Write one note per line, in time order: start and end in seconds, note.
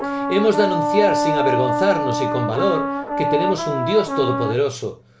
0.00 0.50 C#4
0.50 2.54 D4
2.56 3.06 C#4
3.07 3.56 D4
3.56 4.06 E4
4.06 4.56 C#4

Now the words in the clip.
Hemos de anunciar sin avergonzarnos y con valor que tenemos un Dios todopoderoso,